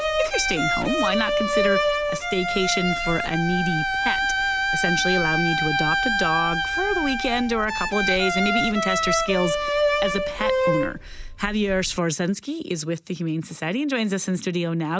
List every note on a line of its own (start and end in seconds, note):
0.00 0.27 D#5
0.30 0.56 G5
0.56 0.83 F5
0.86 1.11 D#5
1.11 2.20 D5
2.21 3.30 F5
3.30 7.66 G5
7.68 7.91 A5
7.91 8.18 G5
8.18 8.73 F5
8.74 9.28 E5
9.28 10.37 D5
10.38 10.93 C5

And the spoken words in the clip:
if you're staying home, why not consider a staycation for a needy pet? Essentially allowing you to adopt a dog for the weekend or a couple of days and maybe even test your skills as a pet owner. Javier Schwersensky is with the Humane Society and joins us in studio now.